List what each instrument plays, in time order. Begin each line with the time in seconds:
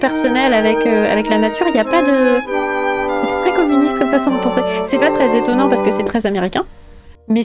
0.00 bassoon D#4, saxophone D#4 A#4, violin G5
0.61 bassoon D#3
1.24 bassoon D#4, violin A#5
1.82 bassoon C4, saxophone C5, violin G#5
2.43 bassoon B3, saxophone D4 G4, violin G5
3.08 violin F5
3.68 saxophone C4, bassoon C4, violin E5
4.28 bassoon F#3, saxophone A4, violin D5
4.60 saxophone A3
4.87 bassoon D3, saxophone D4 G4, violin C5
5.21 saxophone F#4
5.50 bassoon G3, saxophone G4, violin B4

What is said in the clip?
personnel avec, euh, avec la nature. Il n'y a pas de. C'est pas très communiste comme façon de penser. C'est pas très étonnant parce que c'est très américain. Mais